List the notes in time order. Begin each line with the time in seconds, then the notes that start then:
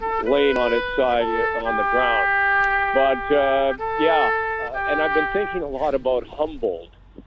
0.00 A4
0.25 B4
1.19 A4
1.64 G4
3.78 A4
4.73 G4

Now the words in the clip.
laying on its side uh, on the ground. But uh, yeah, uh, and I've been thinking a lot about Humboldt